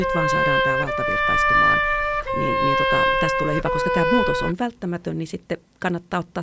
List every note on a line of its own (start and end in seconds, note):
0.00 0.86 C5
0.86 2.22 D5
2.25 3.62 C5
3.64 4.52 B4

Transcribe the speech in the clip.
nyt vaan saadaan tämä valtavirtaistumaan niin, niin tota, tästä tulee hyvä, koska tämä muutos on välttämätön, niin sitten kannattaa ottaa